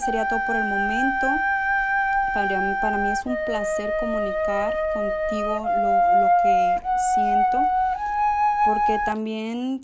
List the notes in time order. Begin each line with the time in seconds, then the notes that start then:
0.00 G5
3.25 D#5
5.62 F5
6.81 F#5
7.95 G#5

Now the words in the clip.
sería todo por el momento. Para, para mí es un placer comunicar contigo lo, lo que siento, porque también